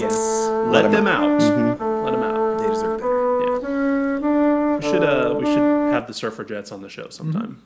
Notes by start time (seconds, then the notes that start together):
0.00 A3
1.16 D4
1.79 A3
3.00 B3
3.61 C#4
4.20 D4
4.80 D3
5.41 D4